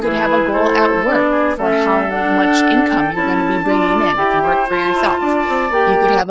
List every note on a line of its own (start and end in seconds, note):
0.00 0.53 E3
0.00 1.05 E4
0.00 0.52 G#4
0.00 0.52 B4
0.52 1.05 A3
0.52 1.30 A4
0.52 1.04 C5
1.05 1.56 B3
1.05 1.57 D4
1.05 1.56 D5
1.30 1.56 G#4
1.56 2.08 A3
1.56 2.10 C#4
1.56 3.64 A4
1.56 2.10 E5
2.09 3.12 D4
2.09 2.87 F#5
2.88 3.12 G5
3.12 3.62 C#4
3.12 3.64 E4
3.12 4.15 A5
3.62 4.13 D4
3.62 4.16 F4
3.62 4.42 D5
4.16 4.69 E4
4.16 4.67 G4
4.16 4.68 G5
4.42 5.20 C5
4.67 5.70 F4
4.67 4.93 F4
4.67 5.73 A5
4.93 5.19 E4
5.20 5.47 D4
5.20 6.22 D5
5.48 5.70 C4
5.70 6.22 A#3
5.70 6.22 G4
5.70 6.22 G5